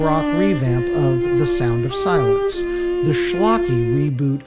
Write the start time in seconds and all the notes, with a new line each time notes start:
0.00 D4
0.65 F4
1.89 G4
2.53 F4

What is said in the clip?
rock revamp of The Sound of Silence, the schlocky reboot